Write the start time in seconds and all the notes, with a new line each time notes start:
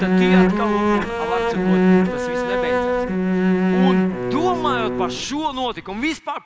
0.00 F#3
0.50 G#3
1.03 A#3
1.54 F#3
2.05 B3
3.08 F#3
4.11 B2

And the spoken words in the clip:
tad tie atkal, un var sakot, tas viss nebeidzās. Un domājot par šo notikumu, vispār